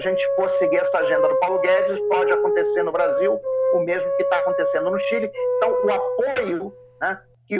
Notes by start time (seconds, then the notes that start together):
0.00 C#5
0.98 C5
1.44 C#5
1.92 G#4
2.92 C#5
3.43 C5
3.88 C#5
5.34 B4